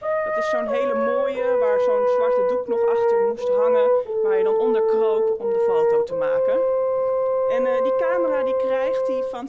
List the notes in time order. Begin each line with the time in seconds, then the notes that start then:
0.01 D#5
0.67 C#5
1.35 B4
2.67 A#4
3.37 B4
4.05 A4
5.40 A#4
6.09 C5